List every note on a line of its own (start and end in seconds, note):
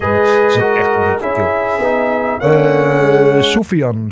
0.00 1.19 G#3
0.00 0.59 G#4
0.00 0.60 B4
0.00 1.19 D#5
0.59 1.19 F#4
0.59 1.20 A#4
1.20 1.78 C#4
1.20 1.80 E4
1.20 2.40 G#4
1.20 2.40 E5
1.78 2.38 B3
1.78 2.40 D#4
2.40 2.98 A#3
2.40 3.59 C#4
2.40 3.59 C#5
2.40 3.59 F#5
2.98 3.58 G#3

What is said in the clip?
Want dan is het echt een beetje kil. Eh Sofian,